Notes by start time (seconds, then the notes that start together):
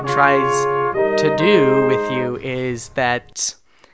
0.00 C#3 F4 G#4 C#5
0.92 G3 D#4 A#4 D#5
1.38 G#3 G#4 C5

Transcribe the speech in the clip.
tries to do with you is that